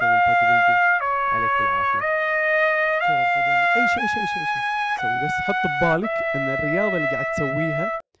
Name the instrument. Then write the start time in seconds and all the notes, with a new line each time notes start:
trumpet
0.00 F5
1.00 C#5
2.00 D#5
3.00 F5
3.97 G#5
4.97 F#5
6.02 E5